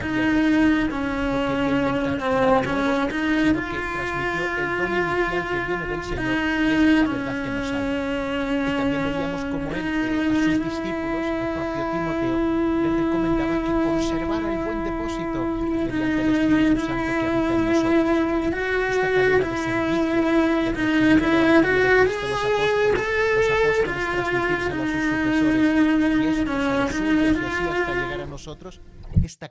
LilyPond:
\new Staff \with { instrumentName = "cello" } { \time 4/4 \tempo 4 = 68 dis'4 cis'4. c'8 cis'8 dis'8 | f'2. dis'4 | cis'2. dis'4 | e'1~ |
e'2 dis'4 e'4~ | e'4 fis'4 e'4. dis'8 | e'8 fis'8 gis'4 a'4 f'4 | dis'2 cis'8 dis'8 f'4 | }